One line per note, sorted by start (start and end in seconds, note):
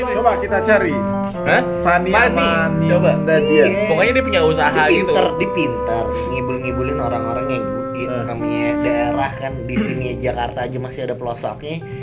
0.00 0.44 B3
0.47 0.88 A3
0.88 1.32 G3
1.32 2.21 F3
2.21 3.95 G3
3.95 4.83 C4
4.86 6.59 B3
6.59 8.36 C4
8.38 9.25 D4